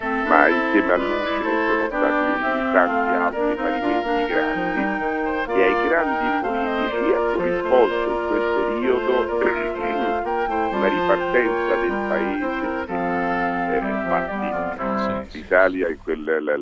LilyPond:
<<
  \new Staff \with { instrumentName = "flute" } { \time 4/4 \tempo 4 = 126 e''2 d''4 c''4 | d''4 e''4 f''4 d''8 f''8~ | f''4 g''2~ g''8 f''8~ | f''8 g''4 f''8 dis''8 d''4 c''8~ |
c''8 d''2 c''4 d''8 | e''8 f''4 g''4 a''4 g''8~ | g''2. f''4~ | f''4 e''4 d''4 c''4 | }
  \new Staff \with { instrumentName = "oboe" } { \time 4/4 a'2 b'4 a'4 | g'2 f'4 ais'4~ | ais'2. c''8 d''8~ | d''8 ais'4 c''4. ais'8 a'8 |
c''4 ais'4. c''4 ais'8~ | ais'8 c''4 ais'8 c''2 | cis''4 ais'4 c''8 ais'8 a'4~ | a'4 g'4. f'8 e'4 | }
  \new Staff \with { instrumentName = "clarinet" } { \time 4/4 c'8 d'8 e'4 f'8 e'4. | d'4 c'2 d'8 dis'8 | f'8 d'8 dis'2~ dis'8 f'8~ | f'8 dis'8 d'8 c'4 f'4.~ |
f'1~ | f'2 e'8 f'4.~ | f'2 e'4 c'4~ | c'2 b4 g4 | }
  \new Staff \with { instrumentName = "bassoon" } { \time 4/4 a8 b8 c'4 gis4 a4 | b4 c'4 a4 ais8 c'8 | d'8 ais8 dis8 f8 g8 dis4 ais8~ | ais8 dis'4 a4 ais4 f8 |
a8 ais2 a4 ais8~ | ais8 a4 ais8 a8 g8 f4 | ais4 g4 c'4 f4~ | f4 g8 f8 g8 f,8 c4 | }
>>